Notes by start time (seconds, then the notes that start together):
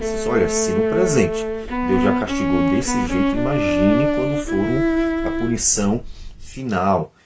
0.00 A3
1.69 B3
2.27 C#4
2.85 B3
3.09 C#4
3.35 D4
4.46 E4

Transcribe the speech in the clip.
Você olha, se no presente Deus já castigou desse jeito, imagine quando for um, a punição final.